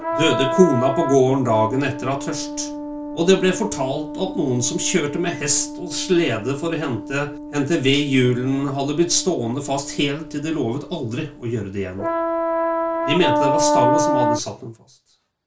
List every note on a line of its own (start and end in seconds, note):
0.00 1.18 E4
1.18 11.98 D4
12.00 13.19 E4
13.19 14.39 D4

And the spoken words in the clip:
døde kona på gården dagen etter av tørst, og det ble fortalt at noen som kjørte med hest og slede for å hente, hente ved hjulen, hadde blitt stående fast helt til de lovet aldri å gjøre det igjen. De mente det var Stallo som hadde satt dem fast.